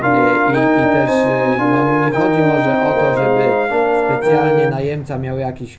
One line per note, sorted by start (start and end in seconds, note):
0.00 0.53 D4
0.00 0.53 F4
0.00 1.05 A#4
0.00 0.54 F5
0.53 0.79 D#4
0.53 1.58 D#4
0.53 1.06 G5
0.82 1.08 D4
1.05 1.58 C4
1.05 1.58 C5
1.05 2.11 G#5
1.58 2.11 D4
1.58 2.11 F4
1.58 2.64 A#4
2.11 3.69 D#4
2.11 2.38 D#4
2.11 3.16 G5
2.38 2.64 D4
2.64 2.90 C4
2.64 3.70 C5
2.92 3.19 A#3
3.16 3.70 G#3
3.16 4.21 F5
3.69 4.22 A#3
3.69 4.21 D4
3.69 4.77 A#4
4.21 4.75 D#3
4.21 4.75 A#3
4.21 4.74 G5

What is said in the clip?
Y, i, i też y, no, nie chodzi może o to, żeby specjalnie najemca miał jakiś